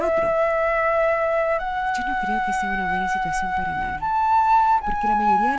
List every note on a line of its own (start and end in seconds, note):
0.00 1.58 E5
1.58 3.98 F#5
4.00 4.80 A5
4.80 5.58 G#5